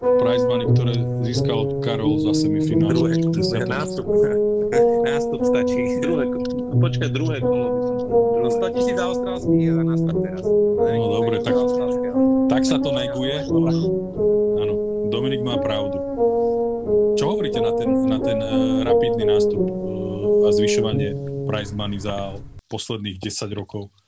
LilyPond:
\new Staff \with { instrumentName = "tuba" } { \time 4/4 \tempo 4 = 89 b4 b,4 cis4 dis4 | e4 fis4 gis4 ais4 | b2 b,4 b4 | ais4 b4 e4 fis8 gis8 |
ais4 b4 c'4 cis'4 | e8 fis8 gis2 cis'4 | ais4 gis4 ais8 c'8 cis'8 c'8 | ais8 gis8 fis4 gis4 cis4 | }